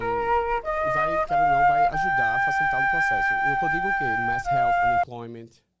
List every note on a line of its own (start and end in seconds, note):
0.00 0.61 A#4
0.63 1.26 D#5
1.28 1.91 F5
1.91 4.44 G5
4.44 5.04 F5